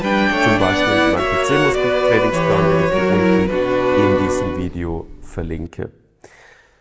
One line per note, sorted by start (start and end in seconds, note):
0.00 0.29 G3
0.00 0.90 D4
0.00 0.29 B4
0.00 0.60 G5
0.31 0.60 A3
0.31 0.58 C#5
0.58 1.17 B3
0.58 1.16 D5
0.58 1.16 F#5
0.90 1.16 E4
1.16 1.75 A#3
1.16 2.31 F#4
1.16 1.76 C#5
1.16 1.45 E5
1.48 1.73 F#5
1.73 2.32 B3
1.73 2.91 B4
1.73 2.31 D5
2.31 2.89 E3
2.31 2.89 G4
2.31 3.46 C#5
2.89 3.50 F#3
2.89 3.17 F#4
2.89 3.49 A#4
3.19 3.47 E4
3.46 4.67 B2
3.46 4.66 D4
3.46 4.66 F#4
3.46 4.61 B4